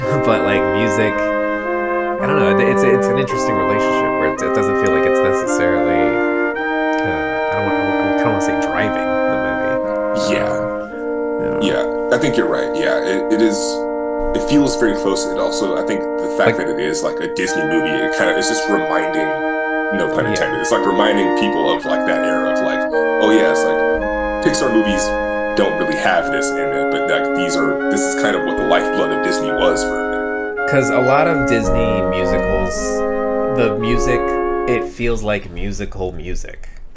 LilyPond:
<<
  \new Staff \with { instrumentName = "trumpet" } { \time 4/4 \tempo 4 = 55 c''2 d''4 c''4 | dis''4 f''4 g''2~ | g''4 f''2.~ | f''1 |
g''2~ g''8 gis''8 ais''4 | gis''4 g''4 gis''2 | f''4. fis''8 gis''4 fis''4 | f''4 dis''2 cis''4 | }
  \new Staff \with { instrumentName = "horn" } { \time 4/4 g'4 c''4. b'8 g'4 | c''4. ais'2~ ais'8 | c''2 ais'2~ | ais'1~ |
ais'1 | dis''4 cis''4 c''2 | gis'1~ | gis'4 ais'4 gis'2 | }
  \new Staff \with { instrumentName = "horn" } { \time 4/4 dis'4. f'8 g'4 dis'4 | g'4 f'4 dis'2~ | dis'2 d'2~ | d'1 |
dis'2. f'4 | dis'1 | cis'2 dis'2 | cis'4. c'16 ais16 c'4 f'4 | }
  \new Staff \with { instrumentName = "bassoon" } { \time 4/4 c'4 gis4 g4 c4 | c'4 d'4 dis'4 d'4 | c'4 gis4 ais2~ | ais1 |
dis'2. d'4 | c'4 ais4 gis2 | cis4 cis'4 c'2 | cis'4 fis4 gis4 cis4 | }
>>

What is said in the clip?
but like music. I don't know. It's it's an interesting relationship where it, it doesn't feel like it's necessarily. Uh, I don't want. I, kind of want to say driving the movie. yeah, Um, you know? yeah. I think you're right. Yeah, it, it is. It feels very close. It also, I think, the fact Like- that it is like a Disney movie, it kind of it's just reminding. No pun Yeah. intended. It's like reminding people of like that era of like, oh yeah, it's like Pixar movies don't really have this in it, but like these are this is kind of what the lifeblood of Disney was for a minute. Because a lot of Disney musicals, the music it feels like musical music.